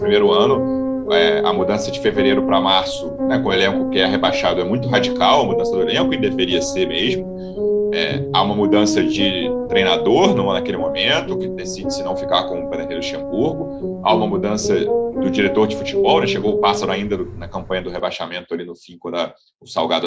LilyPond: \new Staff \with { instrumentName = "tuba" } { \time 4/4 \tempo 4 = 113 gis4 c'4 gis4 cis'4 | c'4 cis'4 c'8 ais8 c'4 | cis'4~ cis'16 b4 ais4 c'8.~ | c'16 cis'4 fis4 gis4 cis8.~ |
cis16 dis'4 cis'8 b8 ais4 b8.~ | b16 cis'4 fis4 cis'4.~ cis'16~ | cis'2 fis8 f8 fis8 gis8 | ais8 c'8 cis'4 g4 gis4 | }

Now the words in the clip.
primeiro ano, é, a mudança de fevereiro para março, né, com o elenco que é rebaixado, é muito radical a mudança do elenco, e deveria ser mesmo. É, há uma mudança de treinador no, naquele momento, que decide se não ficar com o Vanderlei Luxemburgo. Há uma mudança do diretor de futebol, né? chegou o Pássaro ainda na campanha do rebaixamento ali no fim, quando a, o Salgado